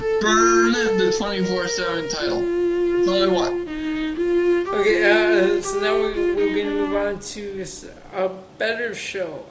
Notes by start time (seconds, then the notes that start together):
0.00 A4
0.25 F4
0.73 A4
1.24 A#4
2.19 F4
3.66 D#4
4.16 F4
4.65 G4
4.88 F4
5.63 G4
6.15 F4
6.37 D#4
6.62 D4